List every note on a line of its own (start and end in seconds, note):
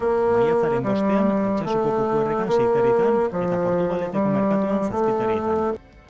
0.00 0.82 A#3
0.83 1.64 G3
1.64 2.46 A3
2.47 3.29 A#3
3.31 4.12 F3
4.12 4.91 G3
4.91 5.73 A3